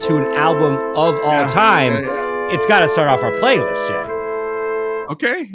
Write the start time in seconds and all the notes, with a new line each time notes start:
0.00 A3 C4 E4 A4
1.00 E4 A4 C5
1.53 C4
2.01 B3 F4 G#4 D5
2.54 A3 A4
3.04 G#3 E4 B4 E5
3.54 D5
4.06 A3 A4 C5